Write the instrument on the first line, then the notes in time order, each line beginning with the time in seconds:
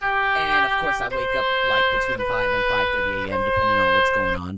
oboe
0.01 G4
1.10 C5
2.18 B4
3.30 C5